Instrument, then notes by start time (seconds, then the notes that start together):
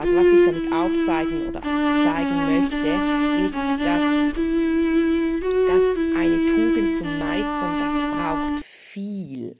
viola
0.03 F4
0.52 E4
1.63 D4
2.14 C#4
2.70 D4
3.52 C#4
3.78 D4
4.36 E4
5.41 F#4
5.95 E4
7.03 D4